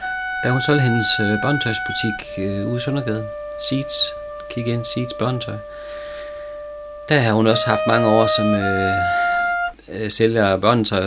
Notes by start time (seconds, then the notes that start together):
0.01 F#5
2.20 D5
7.48 D#5
8.59 F5